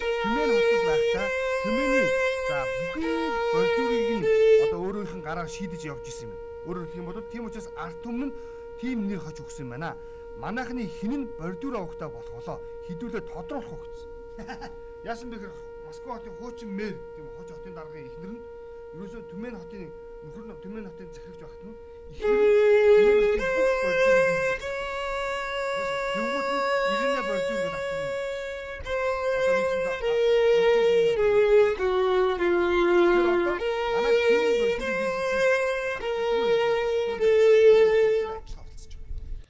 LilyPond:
\new Staff \with { instrumentName = "violin" } { \time 4/4 \tempo 4 = 50 ais'4 c''4. ais'4 a'8 | ais'1~ | ais'1~ | ais'1~ |
ais'2~ ais'8 gis'4 c''8~ | c''8 cis''2.~ cis''8 | c''4 ais'4 gis'8 fis'8 f'4 | ais'4 c''4 ais'4 a'4 | }